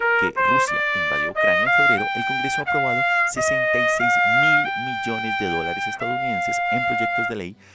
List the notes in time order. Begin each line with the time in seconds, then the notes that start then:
0.00 A#4
0.35 C5
0.66 D5
1.35 D#5
1.65 F5
1.97 G5
2.66 F5
3.35 D#5
3.99 F5
4.65 G5
5.99 F5